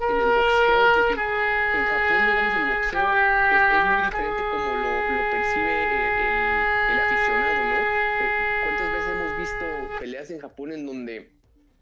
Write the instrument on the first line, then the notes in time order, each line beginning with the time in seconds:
oboe
0.00 A#4
1.16 G#4
2.94 G4
4.12 G#4